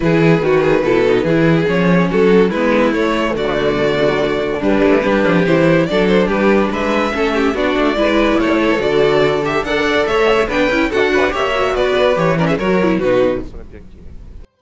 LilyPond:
<<
  \new Staff \with { instrumentName = "violin" } { \time 4/4 \tempo 4 = 143 b'1 | cis''4 a'4 b'4 cis''4 | d''2. b'4~ | b'4 c''4 d''8 c''8 b'4 |
e''2 d''2 | cis''4 d''4. e''8 fis''4 | e''4 g''4 fis''4 e''4 | d''4 cis''8 d''16 e''16 cis''4 b'4 | }
  \new Staff \with { instrumentName = "violin" } { \time 4/4 gis'4 fis'8 gis'8 a'4 gis'4~ | gis'4 fis'4 e'2 | fis'2. d'4 | g'2 a'4 g'4 |
b'4 a'8 g'8 fis'4 b'4 | a'2. d''4 | cis''4 b'4 a'8 b'8 cis''4 | b'4. ais'16 gis'16 ais'4 fis'4 | }
  \new Staff \with { instrumentName = "viola" } { \time 4/4 e'4 fis'4 e'8 dis'8 e'4 | cis'2 b4 a4~ | a2. g4 | d'4 e'4 d'2~ |
d'4 cis'4 d'4 e'4~ | e'4 fis'4. g'8 a'4~ | a'4 d'8 e'8 fis'4 g'8 fis'8~ | fis'4 g'8 cis'8 fis'8 e'8 dis'4 | }
  \new Staff \with { instrumentName = "cello" } { \time 4/4 e4 dis4 b,4 e4 | f4 fis4 gis4 a4 | d2. g8 a8 | g8 f8 e4 fis4 g4 |
gis4 a4 b8 a8 gis4 | a4 d2 d'4 | a4 b8 cis'8 d'4 ais4 | b4 e4 fis4 b,4 | }
>>